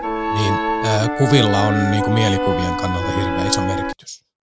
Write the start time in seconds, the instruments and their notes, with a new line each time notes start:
0.00 bassoon A3, clarinet E4, oboe C#5, flute A5
0.99 bassoon D4, clarinet D4, oboe A4, flute F#5
1.49 bassoon C#4
1.97 bassoon B3, oboe B4
2.98 bassoon C#4, clarinet E4, flute G#5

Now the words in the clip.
niin kuvilla on niin kuin mielikuvien kannalta hirveän iso merkitys.